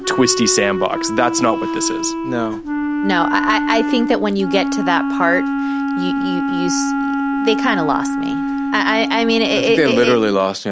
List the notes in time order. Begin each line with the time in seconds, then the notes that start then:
0.00 F#4
0.90 E4
2.62 D4
4.35 C#4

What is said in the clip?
twisty sandbox. That's not what this is. No. No, I, I I think that when you get to that part, you you you s- they kind of lost me. I I, I mean, it, I think it- they it- literally lost me.